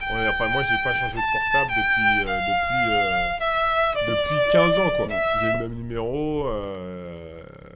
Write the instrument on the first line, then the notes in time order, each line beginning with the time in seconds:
violin
0.00 G5
1.16 A5
1.69 G5
2.26 F5
3.39 E5
3.95 D5
5.09 E5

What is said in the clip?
enfin, moi, j'ai pas changé de portable depuis, euh, depuis, euh, depuis 15 ans, quoi. Mm. J'ai le même numéro. Euh,